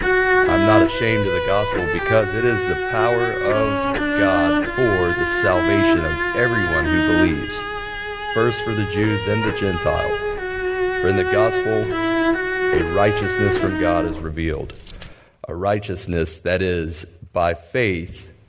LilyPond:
\new Staff \with { instrumentName = "cello" } { \time 4/4 \tempo 4 = 136 fis'4 e'4 b'2 | a'8 g'8 fis'2. | cis'4 d'4. f'4.~ | f'8 e'4 f'2 dis'8~ |
dis'8 gis'2.~ gis'8~ | gis'8 ais'4 gis'2 fis'8~ | fis'2. e'4 | fis'4 gis'4 fis'8. e'16 dis'4 | }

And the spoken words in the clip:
I'm not ashamed of the gospel because it is the power of God for the salvation of everyone who believes. First for the Jew, then the Gentile. For in the gospel, a righteousness from God is revealed. A righteousness that is by faith